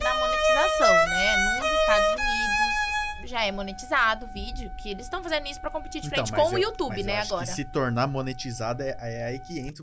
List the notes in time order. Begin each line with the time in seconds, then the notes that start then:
0.00 D#5
0.82 E5
1.06 F#5
1.61 D#5
2.17 G#5
3.24 F#5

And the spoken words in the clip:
da monetização, né? Nos Estados Unidos já é monetizado o vídeo, que eles estão fazendo isso pra competir de frente Então, mas com o eu- YouTube, mas né, agora. Que se tornar monetizada é, é aí que entra